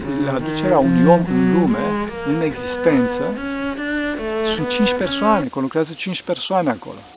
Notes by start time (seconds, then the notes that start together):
0.03 C#3
0.39 D#3
0.83 F3
1.26 F#3
1.67 G#3
2.08 A#3
2.54 B3
3.36 C#4
3.77 D4
4.17 A3
4.58 B3
5.03 C#4